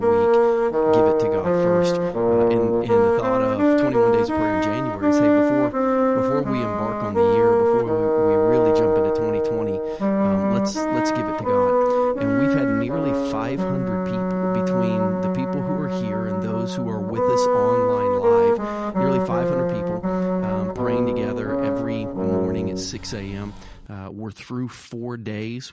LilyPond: \new Staff \with { instrumentName = "bassoon" } { \time 4/4 \tempo 4 = 84 ais4 dis4 f4 ais,4 | ais8 c'8 d'8 ais8 dis'4 d'4 | c'4 gis4 ais4 dis4~ | dis2 g4 dis'4 |
b4 cis'4 cis4 fis4~ | fis1 | b4. ais8 gis8 fis8 f4 | fis4 b,4 cis4 fis,4 | }